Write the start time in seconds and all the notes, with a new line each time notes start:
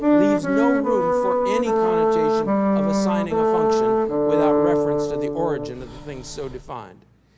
0.00 D4
0.42 C#4
0.83 B3
1.64 A3
2.45 G3
3.29 A3
4.08 D3